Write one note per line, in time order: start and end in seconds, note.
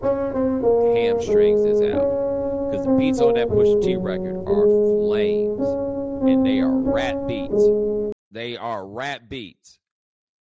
0.02 0.33 C#4
0.33 0.62 C4
0.62 1.26 A#3
1.27 1.91 G#3
1.93 2.85 C#4
2.85 3.17 C4
3.17 3.49 A#3
3.49 3.81 G#3
3.82 4.46 F#3
4.48 5.58 G#3
5.58 6.20 C#4
6.20 6.84 C4
6.85 7.49 C#4
7.51 8.12 G#3